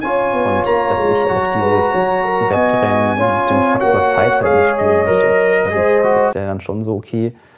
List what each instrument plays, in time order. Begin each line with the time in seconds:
0.00 tuba C#4, trombone F4, horn C#5, trumpet G#5
0.33 tuba B3
0.65 tuba A#3, trumpet A#5
0.97 tuba G#3
1.28 tuba F#3, trombone F#4
1.59 tuba G#3, horn B4
1.91 tuba F#3, horn C#5
2.24 horn A#4
2.51 tuba B3, horn D#5, trumpet G#5
3.16 tuba C#4, trombone F4, horn C#5
3.49 tuba C4
3.79 tuba A#3, trombone F#4, trumpet F#5
4.42 tuba G#3, trombone G#4, trumpet F5
4.77 trumpet D#5
5.05 tuba F#3, trombone A#4
5.70 tuba G#3, trombone G#4, horn C5
6.03 trombone F#4